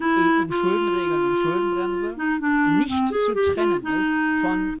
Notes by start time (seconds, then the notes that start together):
0.00 E4
0.48 F4
2.15 D#4
2.39 D4
2.87 C4
3.10 G#4
3.34 G4
3.55 F4
3.82 D#4